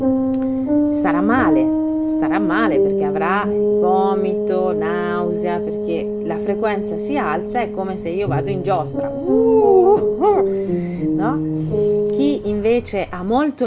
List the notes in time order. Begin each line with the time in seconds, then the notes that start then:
0.00 C4
0.66 D4
1.37 D#4
2.72 G3
3.41 G#3
8.26 C#3
8.93 C#4
9.26 C4
9.61 A#3
9.98 G#3
10.32 G3
10.67 F3
10.97 D#3
11.70 G#3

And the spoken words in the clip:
starà male, starà male perché avrà vomito, nausea, perché la frequenza si alza, è come se io vado in giostra. Uh, no? Chi invece ha molto